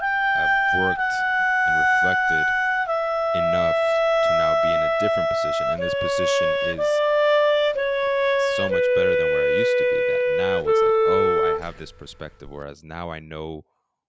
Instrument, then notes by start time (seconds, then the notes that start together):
clarinet
0.00 G5
0.96 F#5
2.86 E5
5.78 C#5
6.77 D5
7.75 C#5
8.70 B4
10.64 A4